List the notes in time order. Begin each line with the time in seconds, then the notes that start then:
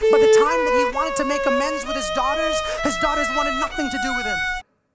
0.01 A4
0.46 B4
0.93 C#5
1.85 D#5
2.77 E5
3.71 F#5